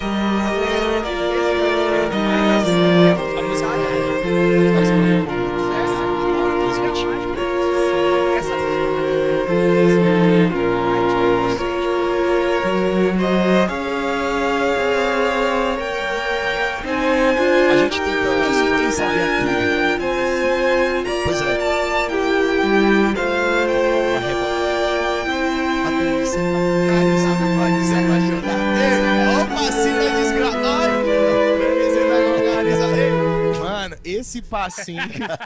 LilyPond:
<<
  \new Staff \with { instrumentName = "violin" } { \time 4/4 \tempo 4 = 57 dis''4 d''4 dis''8 d''8 c''4~ | c''4 ais'2 cis''4 | c''2 ais'4 cis''4~ | cis''8 dis''8 f''2 g''4 |
gis''4 g''4 gis''8 g''8 gis''4 | ais''16 g''16 a''8 g''4 f''8 g''4.~ | g''4 a''2 g''4 | fis''4 e''8 d''8 c''4 b'4 | }
  \new Staff \with { instrumentName = "violin" } { \time 4/4 ais'1 | a'4 f'2 ais'4~ | ais'4 a'4 f'4 ais'4~ | ais'8 c''8 cis''2. |
c''4 ais'2 c''4 | d''4 g'4 c''4 d''4 | c''2. b'4 | a'4 b'4. a'4 gis'8 | }
  \new Staff \with { instrumentName = "viola" } { \time 4/4 g'4 f'4 dis'8 f'8 g'4 | f'8 dis'8 d'2 f'4 | fis'4 f'8 dis'8 cis'4 f'4 | fis'4 gis'2 ais'4 |
dis'8 f'8 g'4 f'2~ | f'4 e'4 f'2 | e'4 f'4 e'4 d'4 | cis'4 b8 e'2~ e'8 | }
  \new Staff \with { instrumentName = "cello" } { \time 4/4 g8 a8 ais8 a8 g8 f8 dis4 | f4 ais,2 ais4 | dis4 f4 ais,4 ais4 | fis4 cis'4 c'4 ais4 |
c'8 d'8 dis'4 d'4 c'4 | ais4. g8 a4 ais4 | c'4 f2 g4 | a4 gis4 a4 e4 | }
>>